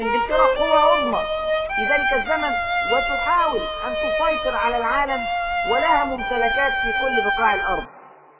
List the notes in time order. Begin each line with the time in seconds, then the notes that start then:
0.00 A#4
0.30 C5
0.55 D5
1.12 D#5
1.68 G5
2.25 F5
3.36 D#5
5.07 F5
6.17 G5